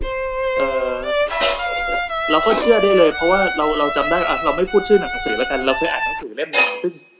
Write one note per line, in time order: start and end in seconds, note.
0.02 1.03 C5
1.03 1.29 D5
1.30 1.55 E5
1.58 2.09 F5
2.09 2.60 E5
2.60 3.11 D5
3.11 3.60 F#5
3.60 4.63 E5
4.67 5.68 F#5
5.68 6.19 A5